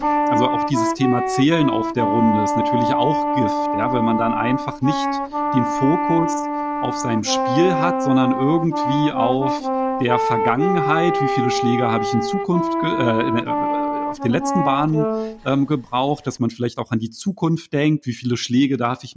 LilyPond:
\new Staff \with { instrumentName = "saxophone" } { \time 4/4 \tempo 4 = 125 d'4. e'8 fis'4 e'4 | d'1~ | d'2 cis'4 d'4~ | d'2. c'4~ |
c'2 d'4 c'8 d'8 | c'4 a'4 g'2~ | g'2 e'2 | d'4. cis'16 b16 cis'4 a4 | }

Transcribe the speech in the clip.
also auch dieses Thema Zählen auf der Runde ist natürlich auch Gift, ja, weil man dann einfach nicht den Fokus auf seinem Spiel hat, sondern irgendwie auf der Vergangenheit, wie viele Schläge habe ich in Zukunft äh, äh, auf den letzten Bahnen ähm, gebraucht, dass man vielleicht auch an die Zukunft denkt, wie viele Schläge darf ich